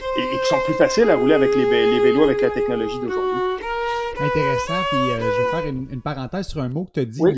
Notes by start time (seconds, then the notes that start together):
0.00 C5
1.00 G#4
3.07 F#4
3.61 A#4
4.15 B4
4.66 C#5
5.20 B4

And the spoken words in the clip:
et, qui sont plus faciles à rouler avec les, vélos avec la technologie d'aujourd'hui. Intéressant. Puis euh, je vais faire une, parenthèse sur un mot que tu as dit il